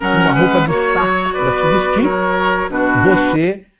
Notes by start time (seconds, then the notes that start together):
0.00 F#3 C#4 A#4 F#5
0.34 G#3 B4
0.67 A#3 F#4 C#5
0.99 F#3
1.33 B3 B4 D5
2.01 F#3 A#4 C#5
2.69 B2 D4 F#4 B4